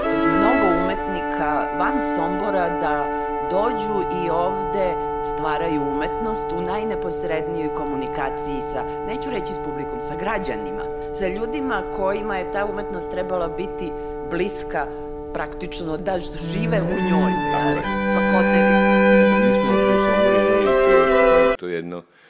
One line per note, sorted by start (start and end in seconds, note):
0.00 0.94 C#4
0.00 0.95 E4
0.00 17.82 A4
0.00 0.95 E5
0.95 3.75 D4
0.95 19.68 D4
0.95 16.90 F#5
3.75 16.41 D3
16.41 16.88 E3
16.88 17.34 F#3
16.88 17.83 A5
17.34 17.81 D3
17.82 20.62 G3
17.82 20.64 B4
17.82 19.70 G5
19.68 21.55 G4
19.68 20.65 D5
20.62 21.55 C4
20.62 21.10 C5
20.62 21.55 E5
21.10 21.55 B4